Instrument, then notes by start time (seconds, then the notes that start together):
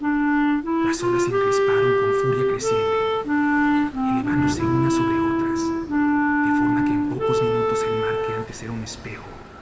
clarinet
0.00 D4
0.63 E4
0.98 F4
1.30 G4
2.60 A4
3.25 D4
3.91 C4
4.22 D4
4.56 E4
5.86 D4
7.17 A4